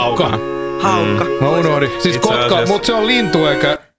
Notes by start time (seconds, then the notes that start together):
0.00 C#3 F4 G#4 C#5
1.90 A#3 A#4
2.83 D#4 F#4 F#5
3.31 C5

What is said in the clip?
haukan. Haukka. Mä unohdin. Siis Itse kotka, asiassa- mutta se on lintu eikä...